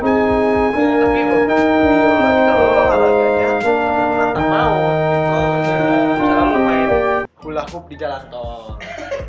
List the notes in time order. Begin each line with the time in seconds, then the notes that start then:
0.00 C4 D#4 G#4 G#5
0.73 A#3 D4 A#4
1.46 D#4 G5
1.82 D4
2.17 C4 C5
2.55 A#3
2.91 G#3 F5
3.62 A#3 D4 A#4
4.34 D#3 G5
4.40 D#4
5.79 D#4
6.18 D4 F4
6.52 C4 G4 D#5
6.87 A#3 D5